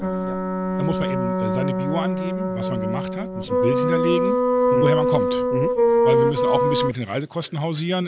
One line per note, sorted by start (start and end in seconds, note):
0.00 3.46 F#3
3.46 5.75 B3
5.75 6.33 A#3
6.33 6.90 B3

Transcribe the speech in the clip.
Ja. Da muss man eben äh, seine Bio angeben, was man gemacht hat, muss ein Bild hinterlegen und woher man kommt. Mhm. Weil wir müssen auch ein bisschen mit den Reisekosten hausieren.